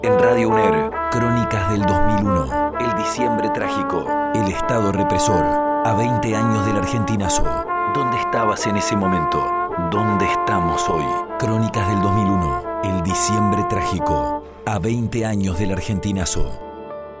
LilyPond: \new Staff \with { instrumentName = "trombone" } { \time 4/4 \tempo 4 = 133 b4 a4 e'2 | d'4 c'8 d'8 e'4 d'4 | cis'4 d'4 e'4 d'4~ | d'2 cis'2 |
d'8 e'8 f'2 e'4 | f'4. e'8 f'2~ | f'4 e'4 f'2 | e'4 f'2 d'4 | }